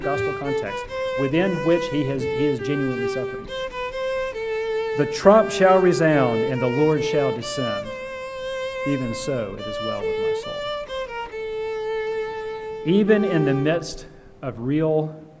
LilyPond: \new Staff \with { instrumentName = "violin" } { \time 4/4 \tempo 4 = 138 g'4 a'8 b'8 c''4 b'4~ | b'4 a'4 g'2 | c''8 b'8 c''4 a'2 | g'2 a'4 ais'4 |
a'4 d''4 c''2~ | c''2 d''4 a'4 | d''4 c''8 ais'8 a'2~ | a'2 g'2 | }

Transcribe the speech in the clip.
gospel context within which he, has, he is genuinely suffering. The trump shall resound and the Lord shall descend. Even so, it is well with my soul. Even in the midst of real